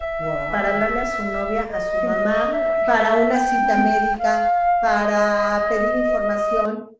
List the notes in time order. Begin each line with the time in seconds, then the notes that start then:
0.00 E5
1.69 D#5
2.52 E5
3.33 G5
4.18 F5
4.99 D#5